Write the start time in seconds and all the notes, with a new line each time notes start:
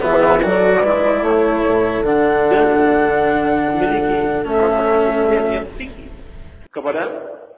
0.00 E3 B3 G#4 E5
0.42 F#3 F#4 A4 D5
0.79 G#3 E4 B4
1.22 A3 A4 C#5
1.66 A2
2.02 D3 D4 F#5
4.44 A3 C#4 E5